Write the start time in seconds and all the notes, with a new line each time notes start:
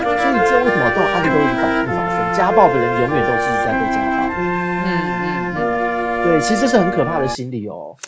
0.00 A#3 D4 D5 F5
0.18 E4
0.33 A3 F4 C5
0.63 A#3 D5 G5
0.93 G3 A#4
1.23 C4 E4 C5
1.56 A#4
1.84 F3 F4 A4 F5
2.47 A3 C5
3.08 A#3 D5 G5
3.70 C4 E4 C5
4.27 F4 A5
4.35 F3
5.52 A#3 D5 F5
7.09 G#5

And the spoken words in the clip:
所以这为什么这种案例都一直反复发生？家暴的人永远都自己在被家暴。嗯嗯嗯，对，其实这是很可怕的心理哦。